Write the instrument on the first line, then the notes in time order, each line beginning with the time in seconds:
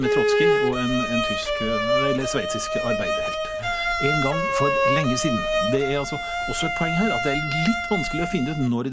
violin
0.02 G#4
0.72 D#5
1.45 D5
2.20 D#5
3.62 F5
4.31 C#5
5.03 D#5
5.79 F5